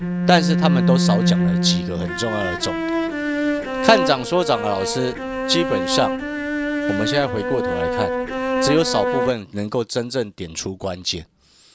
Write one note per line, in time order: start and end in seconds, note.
0.00 2.07 F3
2.08 2.60 F4
2.60 3.10 E4
3.10 3.62 D4
3.64 4.12 C4
4.12 5.16 A#3
5.17 6.19 C4
6.19 7.23 D4
7.24 8.27 B3
8.29 8.77 C4
8.77 9.29 B3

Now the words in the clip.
但是他们都少讲了几个很重要的重点。看涨说涨的老师，基本上我们现在回过头来看，只有少部分能够真正点出关键。